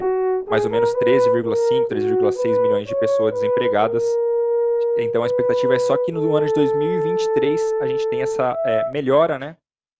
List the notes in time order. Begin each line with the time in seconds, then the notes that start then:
0.00 F#4
0.47 G#4
0.70 A#4
0.94 B4
1.43 A#4
1.90 F#4
2.35 B4
2.85 C#5
3.30 B4
3.79 A#4
5.19 B4
6.12 A4
8.50 E5